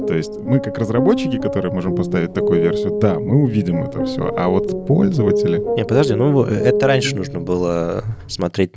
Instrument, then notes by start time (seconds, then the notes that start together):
tuba
0.00 G#3
0.45 C#4
0.95 C4
1.39 C#4
1.87 F3
2.10 F#3
2.35 G#3
3.26 C#3
3.71 C#4
3.97 C4
4.22 A#3
4.43 G#3
4.66 F#3
5.16 G#3
5.65 A#3
5.88 G#3
6.06 F#3
6.58 G#3
7.02 C#3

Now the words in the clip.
То есть мы как разработчики, которые можем поставить такую версию, да, мы увидим это все. А вот пользователи... Не, подожди, ну это раньше нужно было смотреть